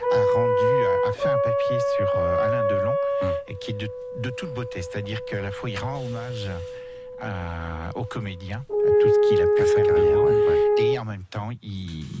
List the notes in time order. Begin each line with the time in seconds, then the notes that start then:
0.00 B4
1.18 C#5
3.46 B4
8.69 G#4